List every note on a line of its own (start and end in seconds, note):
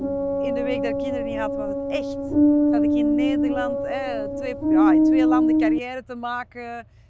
0.00 2.31 C#4
2.32 3.46 D4
3.46 4.62 C#4
4.62 5.77 D#4